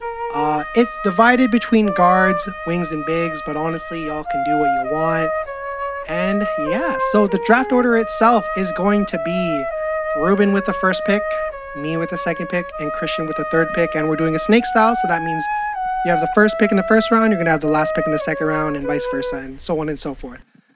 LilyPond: \new Staff \with { instrumentName = "flute" } { \time 4/4 \tempo 4 = 99 ais'4 dis''2 d''4 | dis''2. f''4 | dis''4 cis''4 dis''4 c''4 | ais'8 gis'8 dis''2 e''4 |
dis''4 cis''4 dis''4 cis''4~ | cis''4 dis''2. | fis''4 gis''4 fis''4 e''4~ | e''4 dis''4 cis''4 b'4 | }